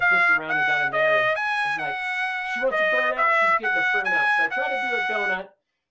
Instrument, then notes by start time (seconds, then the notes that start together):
trumpet
0.00 F5
0.48 F#5
0.92 D#5
1.35 G#5
1.78 F#5
2.70 D#5
3.17 E5
3.63 F#5
4.04 G#5
4.50 F#5